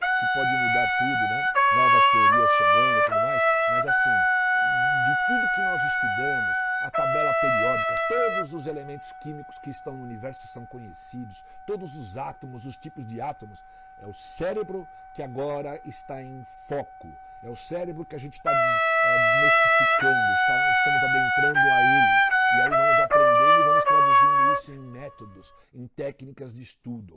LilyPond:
\new Staff \with { instrumentName = "trumpet" } { \time 4/4 \tempo 4 = 78 fis''2 cis''4 d''4 | e''4 fis''2.~ | fis''4 e''2 fis''4~ | fis''1~ |
fis''1~ | fis''1 | e''2 fis''2 | g''4 fis''8 e''8 d''4 cis''4 | }